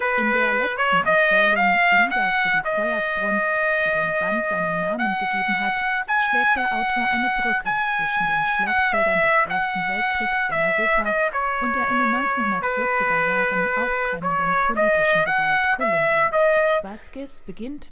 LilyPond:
\new Staff \with { instrumentName = "trumpet" } { \time 4/4 \tempo 4 = 114 b'4. cis''8 dis''4 f''4 | fis''4 dis''2.~ | dis''4. fis''2 gis''8~ | gis''8 fis''2 gis''4.~ |
gis''8 fis''8 e''4 fis''2 | e''4 dis''8 cis''2~ cis''8 | b'2. cis''4 | dis''4 fis''4 e''4 dis''4 | }